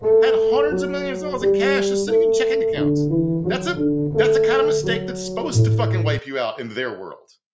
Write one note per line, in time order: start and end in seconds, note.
0.02 0.71 A3
0.71 1.39 F#3
1.41 2.07 G3
2.07 2.76 A3
2.76 3.09 D3
3.09 3.44 E3
3.45 3.76 F#3
3.76 4.10 D3
4.14 4.83 A3
4.83 5.52 F#3
5.53 6.19 A2